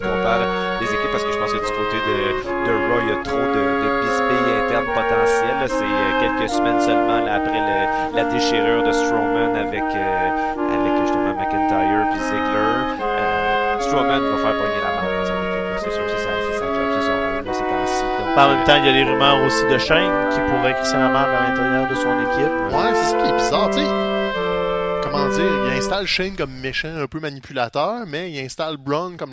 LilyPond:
<<
  \new Staff \with { instrumentName = "flute" } { \time 4/4 \tempo 4 = 74 fis''4 dis''2 cis''4 | f''2 g''4 gis''4 | f''4 g''4 f''2 | g''4 gis''4 g''4 gis''4 |
fis''4 f''8 dis''8. f''16 dis''4.~ | dis''8 e''4 fis''4 g''4 c''8~ | c''8 d''8 e''16 f''16 e''8 c''8 g''4. | f''4 e''4 d''2 | }
  \new Staff \with { instrumentName = "oboe" } { \time 4/4 cis''2 c''4 gis'4 | cis''2. c''4 | ais'1~ | ais'2. dis''4 |
c''4 cis''2~ cis''8 c''8~ | c''8 cis''4 b'2 a'8~ | a'8 g'2.~ g'8 | a'8 b'8 c''2 b'4 | }
  \new Staff \with { instrumentName = "clarinet" } { \time 4/4 ais'4 gis'4. fis'8 f'4 | gis'2 ais'4 dis'4 | f'4 dis'4 d'2 | dis'4 f'4 dis'2 |
gis'2~ gis'8 ais'4 gis'8~ | gis'4. fis'4 e'4.~ | e'8 d'4 c'4. d'8 e'8 | f'4 g'4 a'4 g'4 | }
  \new Staff \with { instrumentName = "bassoon" } { \time 4/4 fis4 gis4 gis,4 cis4 | cis'4 c'4 ais4 c'4 | d'4 dis'4 ais2 | dis'4 d'4 dis'4 c'4 |
gis4 cis'4 gis8 fis4 gis8~ | gis8 cis'4 dis'4 e'4 a8~ | a8 b4 c'4. b4 | a4 g4 f4 g4 | }
>>